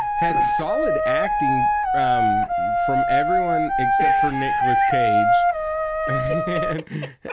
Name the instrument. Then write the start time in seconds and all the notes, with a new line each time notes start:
flute
0.00 G#5
0.64 D#5
1.23 G#5
1.84 F#5
2.47 F5
3.68 G5
4.32 G#5
4.60 G5
4.90 F5
5.52 D#5